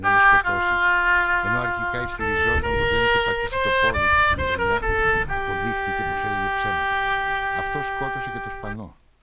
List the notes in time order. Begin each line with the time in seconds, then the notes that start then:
0.02 G4
0.43 F4
2.18 A4
2.62 A#4
3.51 C5
3.93 D5
4.37 C5
4.58 A#4
4.81 A4
5.28 G4